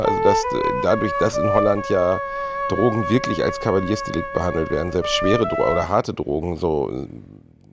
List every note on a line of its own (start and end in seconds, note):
0.03 0.42 A4
0.42 0.86 B4
0.88 1.31 C#5
1.32 1.75 D5
1.75 5.00 C#5
5.00 5.42 D5
5.42 5.85 E5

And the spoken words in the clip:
Also dass äh, dadurch, dass in Holland ja Drogen wirklich als Kavaliersdelikt behandelt werden, selbst schwere Drogen oder harte Drogen so äh,